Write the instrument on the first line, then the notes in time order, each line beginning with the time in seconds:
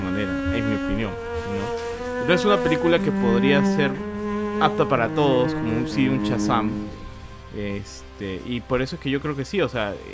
cello
0.00 C#4
1.02 A#3
1.97 B3
2.96 G3
3.97 G#3
4.94 D#3
5.90 G#2